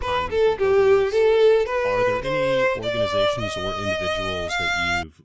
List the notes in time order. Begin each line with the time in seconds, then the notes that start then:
0.01 B4
0.30 A4
0.58 G4
1.12 A4
1.65 B4
2.23 C5
2.83 D5
3.38 D#5
4.49 F5